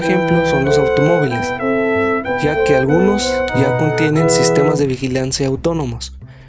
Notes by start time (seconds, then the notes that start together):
0.00 E3 E4 B4 G5
0.63 A3 C5 F#5
1.28 B3 B4 G5
1.59 C4 A4 E5
2.23 B3 B4 G5
2.52 A3 C5
2.85 B3 A4 F#5
3.19 C5
3.47 B2 D#4 B4
3.82 A4
4.14 E3 B3 G#4 E5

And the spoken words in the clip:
ejemplo son los automóviles, ya que algunos ya contienen sistemas de vigilancia autónomos,